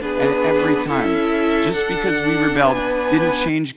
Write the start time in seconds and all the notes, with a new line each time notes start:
0.00 B3 D4 G#4 B4
0.86 C#4 E4 A4 E5
1.72 D4 F#5
2.62 B3 B4 G#5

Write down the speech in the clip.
at every time. Just because we rebelled didn't change